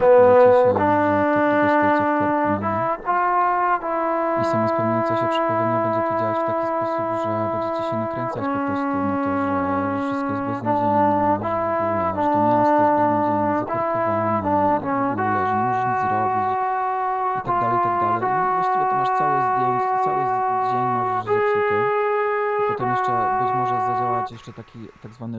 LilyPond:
\new Staff \with { instrumentName = "trombone" } { \time 4/4 \tempo 4 = 79 b4 d'2~ d'8 e'8 | f'4 e'2.~ | e'2. cis'4~ | cis'2 d'4 e'4 |
d'2 e'4 d'8 cis'8 | fis'2. f'4 | fis'1 | gis'2 fis'2 | }